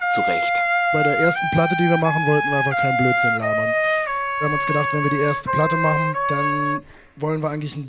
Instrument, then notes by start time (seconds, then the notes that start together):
trumpet
0.00 F5
1.35 G5
2.03 G#5
2.71 F5
3.41 D#5
4.06 C#5
5.46 C5
6.13 C#5